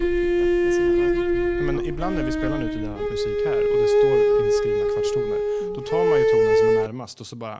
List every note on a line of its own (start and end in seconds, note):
0.00 1.97 F4
1.99 2.95 D#4
2.95 5.88 G#4
5.88 6.86 A4